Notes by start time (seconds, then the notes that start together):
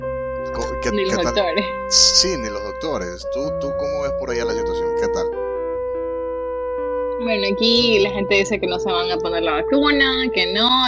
0.00 C5
3.20 C#5
4.27 A#4
5.34 B4
8.62 A4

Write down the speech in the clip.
ni los doctores. Sí, ni los doctores. ¿Tú, ¿Tú cómo ves por allá la situación? ¿Qué tal? Bueno, aquí la gente dice que no se van a poner la vacuna, que no,